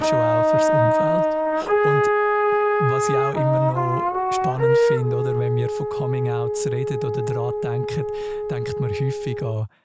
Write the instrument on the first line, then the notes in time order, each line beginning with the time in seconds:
trombone
0.00 D#4
1.67 G#4
3.34 D#4
3.75 F4
4.13 F#4
4.59 A#4
5.00 G#4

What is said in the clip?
schon auch fürs Umfeld. Und was ich auch immer noch spannend finde, oder? Wenn wir von Coming-outs reden oder daran denken, denkt man häufig an